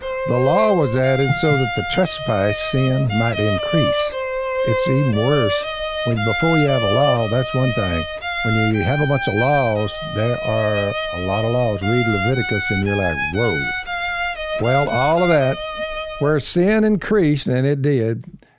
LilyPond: \new Staff \with { instrumentName = "violin" } { \time 4/4 \tempo 4 = 117 c''2 f''2 | dis''2 f''8 dis''8 d''4 | c''2 d''4 dis''4 | f''4 d''4 dis''2 |
f''4 g''2 dis''4~ | dis''2. f''4 | fis''4 gis''4 fis''4 f''4 | dis''8 f''8 fis''8 f''8 dis''2 | }